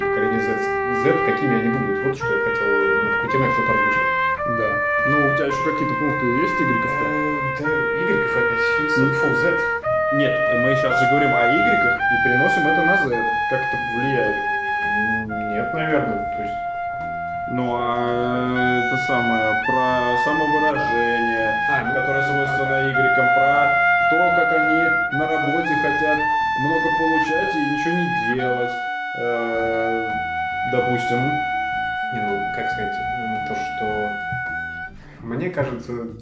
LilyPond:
\new Staff \with { instrumentName = "trumpet" } { \time 4/4 \tempo 4 = 55 g'2 ais'4 c''4 | d''4 c''2 ais'4~ | ais'4 dis''4 f''4 g''4 | gis''2 f''2~ |
f''4 fis''4 a''4 gis''4 | fis''4 f''2 fis''8 gis''8 | a''4 gis''4 fis''2~ | fis''1 | }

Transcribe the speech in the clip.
поколения Z, Z, какими они будут, вот что я хотел, на какую тему я хотел поразмышлять. Да. Ну, у тебя еще какие-то пункты есть, Игорьков? Э, Да, Y опять, X, фу, Z. Нет, мы сейчас же говорим о Y и переносим это на Z. Как это влияет? Нет, наверное, то есть... Ну, а это самое, про самовыражение, А, ну, которое свойственно Y, про то, как они на работе хотят много получать и ничего не делать. Э, Допустим, Не, ну, как сказать, э, то, что... Мне кажется,